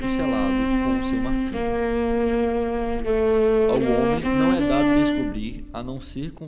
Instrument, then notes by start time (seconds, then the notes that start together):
viola
0.00 C4
1.53 A#3
3.05 A3
3.82 A#3
4.23 C4
4.58 D4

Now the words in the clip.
e selado com o seu martírio. Ao homem não é dado descobrir, a não ser com